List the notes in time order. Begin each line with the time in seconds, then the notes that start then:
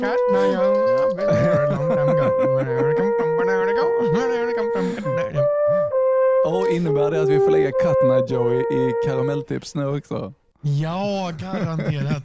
0.00 B4
0.56 C5
1.17 D5
1.77 C5
2.66 A#4
5.02 C5
5.34 D5
5.91 C5
6.50 A#4
6.83 G#4
7.12 G4
7.71 C5
8.29 A#4